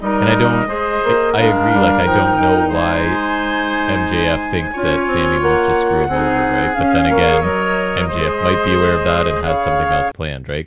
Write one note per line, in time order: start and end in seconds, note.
0.00 0.66 G3
0.00 0.66 D#4
0.00 0.68 A#4
0.00 1.35 D#5
0.66 1.00 G#3
0.66 1.34 G#4
0.66 1.33 C5
1.03 1.37 A#3
1.33 1.72 G#3
1.33 2.03 D4
1.33 2.68 A#4
1.33 2.04 F5
1.72 2.04 G3
2.03 2.37 F3
2.03 4.72 D#4
2.03 2.71 G5
2.37 2.70 D#3
2.68 4.72 G#3
2.68 4.70 C5
2.68 5.41 G#5
4.72 5.06 C#4
4.72 6.09 F4
4.72 6.07 C#5
5.06 5.40 C4
5.41 6.07 A#3
5.41 6.75 F#5
6.07 6.75 C4
6.07 6.73 D#4
6.07 7.09 G#4
6.73 7.23 C#4
6.73 7.09 C#4
6.73 7.41 F5
7.09 7.42 A#3
7.09 8.07 C#5
7.25 7.41 G#4
7.41 8.10 F#3
7.41 8.09 A#4
7.41 9.44 D#5
8.07 9.44 G#3
8.07 10.12 G#4
8.07 9.42 C5
9.44 10.12 C#3
9.44 10.12 C#5
9.44 10.11 F5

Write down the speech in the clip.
and I don't. I, I agree. Like I don't know why MJF thinks that Sammy won't just screw him over, right? But then again, MJF might be aware of that and has something else planned, right?